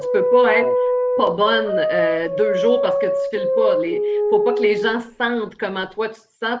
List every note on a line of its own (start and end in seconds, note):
0.00 1.39 B4
1.42 1.65 C#5
1.65 2.21 D#5
2.22 3.34 C#5
3.34 3.87 C5
3.87 4.98 G#4